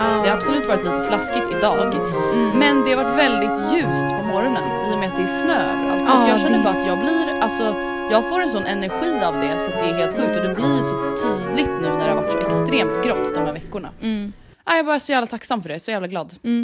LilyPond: <<
  \new Staff \with { instrumentName = "flute" } { \time 4/4 \tempo 4 = 142 dis''2 f''2 | dis''8 cis''8 c''8 cis''8 c''4 f''4~ | f''8 fis''8 gis''4 ais''2 | gis''1~ |
gis''1~ | gis''4 fis''4 e''8 dis''8 e''4 | dis''4 cis''2. | d''2 cis''4 b'8 cis''16 d''16 | }
  \new Staff \with { instrumentName = "clarinet" } { \time 4/4 c''8 ais'8 gis'2 cis''8 c''8 | ais'8 gis'8 g'4 gis'2~ | gis'4 cis''2.~ | cis''1~ |
cis''1~ | cis''4 dis''4 cis''2 | c''4 gis'2 fis'4~ | fis'4 b'8 gis'8 a'2 | }
  \new Staff \with { instrumentName = "saxophone" } { \time 4/4 gis'4 dis'8 c'8 cis'8 dis'8 f'4 | ais4 dis'2 cis'4~ | cis'8 dis'8 f'4 fis'2 | f'1~ |
f'1~ | f'4 a'8 gis'4. a'8 fis'8 | dis'8 e'16 fis'16 e'4. dis'8 cis'4 | d'4 e'2 fis'8 d'8 | }
  \new Staff \with { instrumentName = "double bass" } { \time 4/4 gis8 ais8 c'8 gis8 cis'8 c'8 ais8 gis8 | g8 f8 dis4 gis4 cis'4~ | cis'4 cis4 fis8 gis8 ais8 fis8 | cis'1~ |
cis'1~ | cis'4 c'4 cis'4 fis4 | gis4 cis4 cis'8 b8 ais4 | b8 a8 gis8 e8 a8 b8 d'8 b8 | }
>>